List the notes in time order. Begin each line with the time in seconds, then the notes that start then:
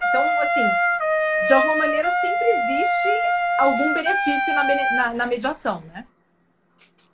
0.00 F5
0.99 D#5
2.02 F5
4.04 G5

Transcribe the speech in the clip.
Então, assim, de alguma maneira sempre existe algum benefício na, na, na mediação, né?